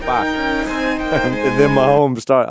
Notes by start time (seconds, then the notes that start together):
0.00 D#4 A#4 G5
0.36 C#4
0.66 C4 C5 G#5
0.98 A#3 G5
1.30 G#3 G#5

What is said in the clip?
Bye. and then my home started.